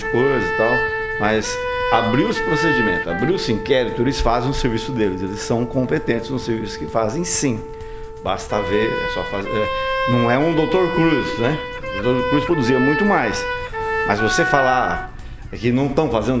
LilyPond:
\new Staff \with { instrumentName = "oboe" } { \time 4/4 \tempo 4 = 127 a'2. b'4~ | b'4 a'4. g'8 a'4~ | a'1~ | a'1~ |
a'2 b'2 | c''2 b'2~ | b'4 c''8 b'4 a'4. | b'4 a'4 fis'2 | }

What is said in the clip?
de coisa e tal, mas abriu os procedimentos, abriu esse inquérito, eles fazem o serviço deles, eles são competentes no serviço que fazem sim. Basta ver, é só fazer. É, não é um doutor Cruz, né? O doutor Cruz produzia muito mais. Mas você falar que não estão fazendo